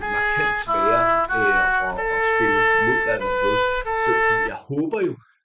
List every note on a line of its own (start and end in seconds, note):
0.00 0.65 G#4
0.66 1.28 E4
1.28 1.92 F#4
1.97 3.19 A4
3.19 3.84 B4
3.85 4.49 A4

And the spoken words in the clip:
markant sværere øh, at, at spille mod Real Madrid. Så, så jeg håber jo,